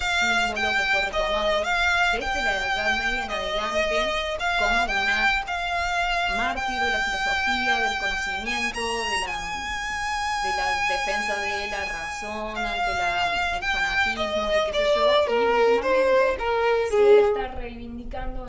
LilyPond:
\new Staff \with { instrumentName = "violin" } { \time 4/4 \tempo 4 = 110 f''4 g''4 dis''4 f''4 | g''2 dis''2 | f''4 g''4 f''2 | g''2.~ g''8 gis''8 |
ais''4 gis''2.~ | gis''2. f''4~ | f''4 g''4 dis''4 d''4 | ais'4 c''4 ais'4 gis'4 | }